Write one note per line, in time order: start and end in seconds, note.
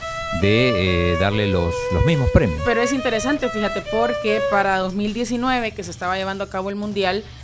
0.00 0.41 E5
0.41 0.84 D5
0.85 1.28 C#5
1.29 2.57 B4
2.57 2.96 C#5
2.96 3.39 D#5
3.41 3.84 E5
3.85 4.25 D5
4.25 4.68 C#5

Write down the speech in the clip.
de eh, darle los, los mismos premios. Pero es interesante, fíjate, porque para 2019, que se estaba llevando a cabo el Mundial,